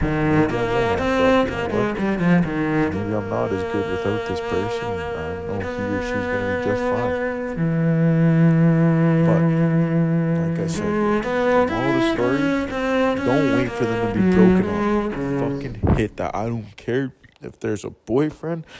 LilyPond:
\new Staff \with { instrumentName = "cello" } { \time 4/4 \tempo 4 = 123 dis4 ais4 c'4 ais8 gis8 | g8 f8 dis4 ais2~ | ais2.~ ais8 b8~ | b2.~ b8 e8~ |
e1~ | e2 gis4 b4 | e'4 cis'4 c'4 cis'4 | ais4 fis4 gis4 cis4 | }